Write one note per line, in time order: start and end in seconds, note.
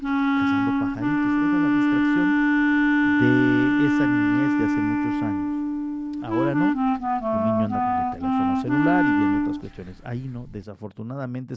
0.00 0.96 C#4
0.98 6.26 D4
6.27 6.50 E4
6.50 6.73 D4
6.73 6.97 C4
6.99 7.20 B3
7.20 7.67 A3
7.67 8.15 B3
8.18 8.65 C4
8.65 9.61 D4